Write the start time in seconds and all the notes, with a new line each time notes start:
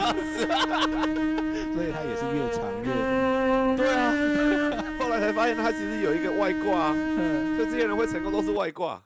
0.00 D#4
1.89 A#3
2.85 C4
3.78 D4
4.74 D#4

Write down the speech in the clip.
实，所以他也是越长越，嗯对啊。后来才发现他其实有一个外挂、啊，呃， 所以这些人会成功都是外挂。